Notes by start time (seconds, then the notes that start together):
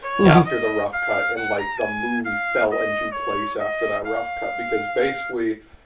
0.02 C#5
0.44 D#5
0.92 F5
1.36 F#5
1.58 A#5
1.78 G#5
2.24 F5
2.70 D#5
3.11 C#5
3.59 D#5
4.04 F5